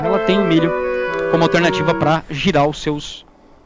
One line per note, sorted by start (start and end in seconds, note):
0.00 0.53 A3
0.00 0.29 A4
0.00 0.56 C5
0.00 0.54 E5
0.30 0.56 G4
0.54 1.06 B3
0.54 1.09 F#4
0.54 1.60 B4
0.54 0.80 D5
0.82 2.13 C#5
1.06 1.59 E3
1.06 1.60 G4
1.59 2.12 F#3
1.59 1.86 F#4
1.59 2.12 A#4
1.86 2.12 E4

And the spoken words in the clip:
Ela tem o milho como alternativa para girar os seus